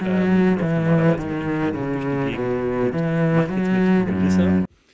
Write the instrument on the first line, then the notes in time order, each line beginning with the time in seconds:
cello
0.00 F#3
0.60 E3
1.18 D#3
1.74 C#3
2.34 B2
2.92 E3
3.48 F#3
4.10 F#2